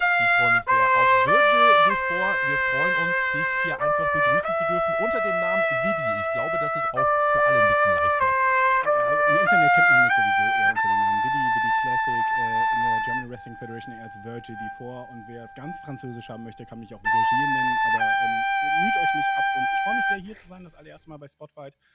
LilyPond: \new Staff \with { instrumentName = "trumpet" } { \time 4/4 \tempo 4 = 95 f''4 c''4 d''4 c''4~ | c''2 d''4 e''4~ | e''2. d''4~ | d''4 c''4 d''4 f''4 |
g''4 a''2.~ | a''4 g''2.~ | g''2. a''4~ | a''8 g''2.~ g''8 | }